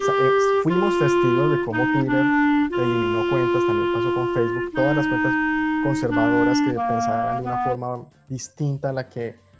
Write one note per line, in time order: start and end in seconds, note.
0.00 0.66 G4
0.67 1.68 F4
1.69 2.03 D#4
2.05 2.69 D4
2.69 4.71 F4
4.72 6.07 D#4
6.07 6.74 D4
6.74 7.42 A#3
7.42 7.75 B3